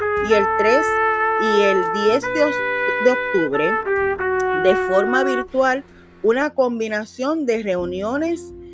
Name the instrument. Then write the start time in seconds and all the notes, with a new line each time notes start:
trumpet
0.00 G#4
0.30 A4
2.22 B4
3.53 A4
3.86 G4
4.18 F#4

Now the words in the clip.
y el 3 y el 10 de octubre de forma virtual una combinación de reuniones